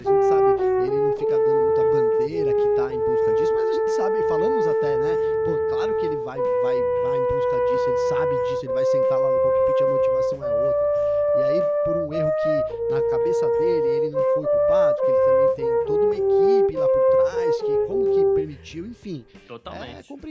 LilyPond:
\new Staff \with { instrumentName = "horn" } { \time 4/4 \tempo 4 = 104 g'4 fis'8 gis'8 a'2 | gis'4 a'2.~ | a'2. b'4~ | b'2. c''4~ |
c''2 d''2~ | d''4 dis''4 ais'2~ | ais'8 c''8 d''4 c''4 ais'8 gis'8 | g'4 c''4 ais'8 gis'8 g'4 | }